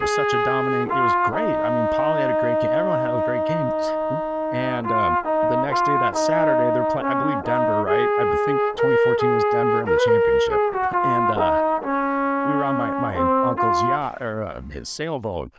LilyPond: \new Staff \with { instrumentName = "trombone" } { \time 4/4 \tempo 4 = 137 gis'2 f'4 dis'4~ | dis'1~ | dis'2. f'4 | dis'4 f'4 dis'2 |
cis'4 dis'4 gis'2 | ais'4 gis'4. ais'16 b'16 ais'4 | gis'8 fis'8 f'4 dis'4 cis'4~ | cis'2 c'4 f'4 | }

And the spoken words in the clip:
was such a dominant. It was great. I mean, Polly had a great game. Everyone had a great game. And uh, the next day, that Saturday, they're playing. I believe Denver, right? I think 2014 was Denver in the championship. And uh, we were on my my uncle's yacht or uh, his sailboat,